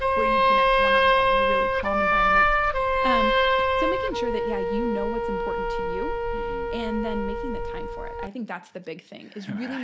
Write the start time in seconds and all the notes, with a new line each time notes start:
0.00 C5
1.83 D5
2.74 C5
4.12 A#4